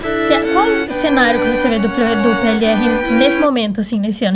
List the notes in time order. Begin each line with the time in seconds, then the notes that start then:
0.00 D4 E4 A4 E5
0.44 C#4 F#5
0.87 B3 D4 B4 G5
1.72 A#3 C#4 C#5 F#5
2.60 B3 D4 B4 G5
3.02 C#4 E4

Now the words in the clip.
Se, qual o cenário que você vê do, do PLR nesse momento, assim, nesse ano?